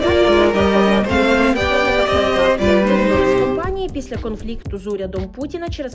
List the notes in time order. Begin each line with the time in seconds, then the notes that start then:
0.00 A#3 F4 A#4 D5
0.27 G#3
0.53 G3 G4 D#5
1.03 A3 C4 C5
1.09 F5
1.53 B3 G4 D5 G5
2.05 C4 D#5
2.32 C5
2.58 G3 F4 B4 D5
2.83 D#4 C5
3.09 C3 G4